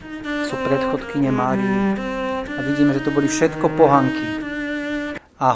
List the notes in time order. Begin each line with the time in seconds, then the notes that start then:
0.01 D#4
0.24 D4
0.49 C4
1.00 A#3
1.24 G#3
1.48 G3
1.96 C4
2.46 D4
2.96 D#4
3.45 D#3
3.93 D#4
4.41 D4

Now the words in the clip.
sú predchodkyne Márii. A vidíme, že to boli všetko pohanky. A